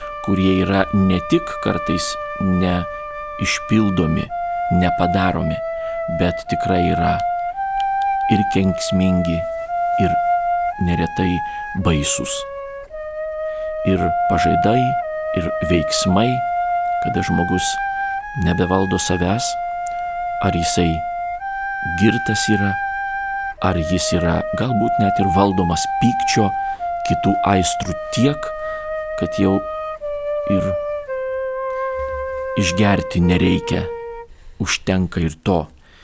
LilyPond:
\new Staff \with { instrumentName = "flute" } { \time 4/4 \tempo 4 = 56 d''1 | f''4 e''4 f''4 g''4 | e''4 f''4 gis''4 cis''4 | dis''4 f''4 dis''4 f''4 |
g''4 gis''4 f''2 | g''2 dis''4 f''8 g''16 gis''16 | g''4 f''4 dis''2 | d''4 c''2 ais'4 | }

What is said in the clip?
kurie yra ne tik kartais neišpildomi, nepadaromi, bet tikrai yra ir kenksmingi, ir neretai baisus. Ir pažaidai, ir veiksmai, kada žmogus nebevaldo savęs, ar jisai girtas yra, ar jis yra galbūt net ir valdomas pykčio, kitų aistrų tiek, kad jau ir išgerti nereikia, užtenka ir to.